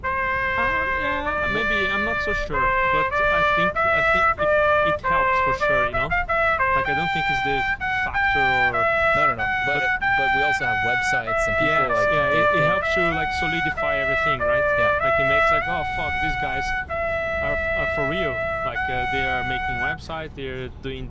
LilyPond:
\new Staff \with { instrumentName = "trumpet" } { \time 4/4 \tempo 4 = 96 c''2 d''2 | c''4 d''4 e''4 d''4 | c''4 d''8 e''16 f''16 e''8 c''8 g''4~ | g''8 fis''8 g''4 e''4 fis''4 |
g''4 fis''4 e''4 d''4~ | d''8 e''8 fis''4 e''4 d''4 | e''4 fis''2 e''4~ | e''2 fis''2 | }